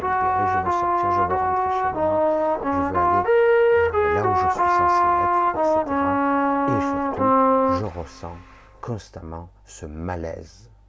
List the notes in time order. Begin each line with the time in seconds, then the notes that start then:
0.00 F#4
0.65 F4
1.29 F#4
1.94 D#4
2.62 C#4
2.93 F4
3.24 A#4
3.92 G#4
4.23 F#4
4.57 F4
5.55 D#4
5.85 C#4
7.17 C4